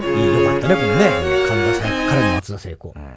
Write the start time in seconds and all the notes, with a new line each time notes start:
0.00 C#3 F4 G#4 C#5
0.61 C#4 G#4 C#5 F5
0.92 C4
1.21 A#3 F#4 F#5
1.51 F4
1.80 C4 D#4 D#5 G#5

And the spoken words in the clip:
いい、よかったね、このね。神田沙也加からの松田聖子。